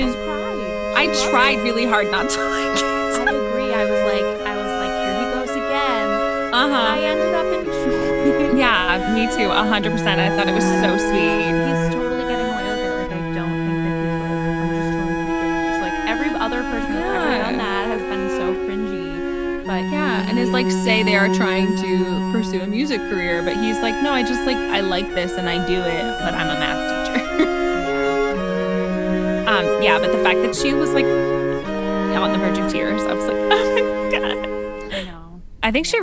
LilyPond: <<
  \new Staff \with { instrumentName = "violin" } { \time 4/4 \tempo 4 = 55 dis''2 e''4 dis''4 | fis''4 e''4 dis''4 cis''4 | fis''4 gis''2 fis''4 | gis''1~ |
gis''2 ais''2~ | ais''4 gis''2 fis''4~ | fis''4 f''4 dis''2 | cis''4 dis''4 c''2 | }
  \new Staff \with { instrumentName = "violin" } { \time 4/4 c''2 cis''4 c''4 | dis''4 cis''4 c''4 gis'4 | b'1~ | b'2. cis''4~ |
cis''1~ | cis''1 | dis''4. cis''4. c''4 | gis'4 ais'4 gis'2 | }
  \new Staff \with { instrumentName = "viola" } { \time 4/4 gis'1~ | gis'2~ gis'8 fis'8 e'4 | dis'4 e'2~ e'8 dis'8 | e'1 |
fis'4. f'8 fis'2~ | fis'4 f'2. | dis'4 f'8 gis'8 ais'8 dis'8 gis'8 fis'8 | f'4 dis'2. | }
  \new Staff \with { instrumentName = "cello" } { \time 4/4 gis2 cis'4 gis4 | c'4 cis'4 gis4 cis4 | b4 e8 fis8 gis8 e8 b4 | e2 e'8 dis'8 cis'8 b8 |
ais8 c'8 cis'4 fis2~ | fis4 cis'2 ais4 | c'4 cis'4 fis4 gis4 | cis4 g4 gis2 | }
>>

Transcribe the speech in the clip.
almost cried. I She loved tried it. really hard not to like it. I agree. I was like, I was like, here he goes again. Uh But I ended up enjoying it. Yeah, me too. A hundred percent. I thought it was so sweet. He's totally getting away with it. Like, I don't think that he's like, I'm just trying to be famous. Like, every other person that's ever done that has been so cringy. But Yeah, and it's like is say they are trying to pursue a music career, but he's like, no, I just like I like this and I do it, but I'm a Mm-hmm. math teacher. Yeah. Uh huh. um, yeah, but the fact that she was like on the verge of tears, I was like, oh my god. I know. I think she know.